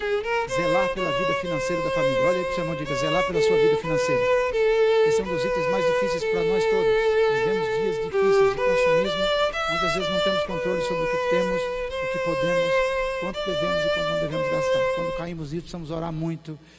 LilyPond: \new Staff \with { instrumentName = "violin" } { \time 4/4 \tempo 4 = 126 gis'8 ais'8 c''4 cis''4 c''4~ | c''2 cis''4 a'4 | b'4. a'4. b'4~ | b'4 a'2.~ |
a'4 g'4 b'4 d''4 | e''4 d''4 b'2~ | b'4 c''2. | d''2 c''2 | }